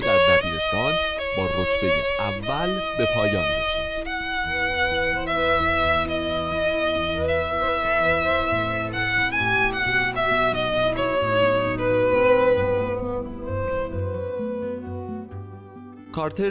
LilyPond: \new Staff \with { instrumentName = "violin" } { \time 4/4 \tempo 4 = 148 cis''4 dis''2 cis''4~ | cis''2 dis''2~ | dis''2 fis''2~ | fis''4 e''2 dis''4~ |
dis''2 e''2~ | e''2 fis''4 gis''4 | fis''4 e''4 dis''4 cis''4~ | cis''4 b'2. | }